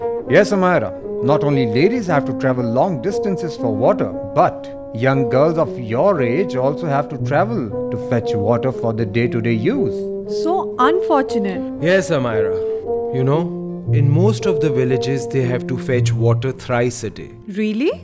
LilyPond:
\new Staff \with { instrumentName = "tuba" } { \time 4/4 \tempo 4 = 117 ais8 c'8 cis'4 gis4 ais4 | c'4 cis'4 ais4 c'4 | cis'2 ais4 fis4 | b2 b,4 b4 |
ais4 gis8 fis8 f4 g4 | gis4 a4 ais8 c'8 cis'4 | a4 ais4 f4 ais,4 | a4 ais4 f4 ais,4 | }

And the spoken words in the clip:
Yes, Amira. Not only ladies have to travel long distances for water, but young girls of your age also have to travel to fetch water for the day to day use. So unfortunate. Yes, Amira. You know, in most of the villages, they have to fetch water thrice a day. Really?